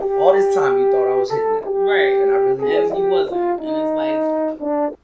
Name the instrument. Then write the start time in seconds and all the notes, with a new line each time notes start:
horn
0.00 G4
1.29 A4
1.65 G4
2.58 G#4
2.93 G4
3.30 F4
3.58 D#4
4.59 D4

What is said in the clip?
all this time you thought I was hitting that, Right. and I really And wasn't. you wasn't. And it's like